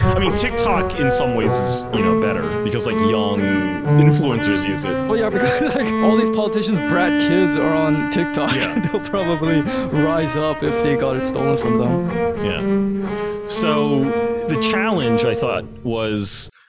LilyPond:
\new Staff \with { instrumentName = "double bass" } { \time 4/4 \tempo 4 = 124 fis8 gis8 ais8 fis8 b4 b,4 | a4 gis4 a4 d'4 | d4 d'4 c'4 b4 | a2 d'2~ |
d'2. dis'8 d'8 | c'8 d'8 dis'4 ais4 c'8 ais8 | a8 f8 ais8 gis8 g4 gis4 | a4 ais4 a4 ais4 | }